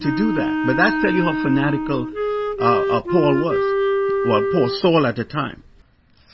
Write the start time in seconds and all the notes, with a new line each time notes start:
0.00 D#4
2.12 G#4
2.56 G4
3.04 F4
3.47 G4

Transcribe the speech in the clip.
to do that? But that's tell you how fanatical uh, uh, Paul was. Well, Paul Saul at the time.